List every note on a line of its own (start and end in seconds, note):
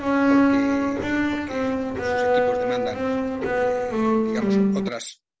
0.00 0.97 C#4
1.02 1.48 D4
1.48 1.97 C4
1.98 2.94 B3
2.94 3.42 C4
3.44 3.91 B3
3.91 4.40 A3
4.40 4.88 G3